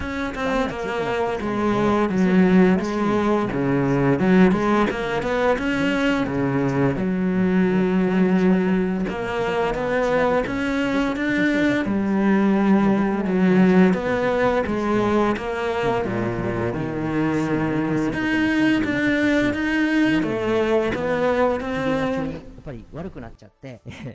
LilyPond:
\new Staff \with { instrumentName = "cello" } { \time 4/4 \tempo 4 = 86 cis'8 c'8 ais4 gis4 fis4 | gis4 cis4 fis8 gis8 ais8 b8 | cis'4 cis4 fis2~ | fis4 ais4 b4 cis'4 |
d'4 g2 fis4 | b4 gis4 ais4 ais,4 | dis2 dis'4 d'4 | dis'4 a4 b4 c'4 | }